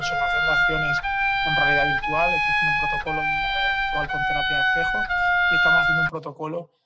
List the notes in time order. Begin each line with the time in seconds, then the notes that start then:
0.00 F5
1.02 G5
2.02 G#5
3.06 G5
4.08 F#5
5.08 F5